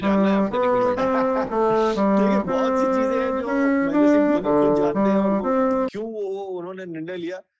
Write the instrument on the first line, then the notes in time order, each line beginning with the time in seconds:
bassoon
0.01 G3
0.50 B3
0.96 C4
1.50 A3
1.95 G3
2.46 C4
3.45 C#4
3.91 D4
4.42 D3
4.94 G3
5.42 C4